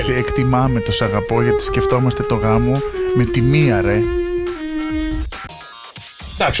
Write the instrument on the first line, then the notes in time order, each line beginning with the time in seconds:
viola
0.00 G#4
0.66 A#4
1.30 G#4
1.64 G4
1.97 G#4
2.93 F#4
3.25 F4
4.55 D#4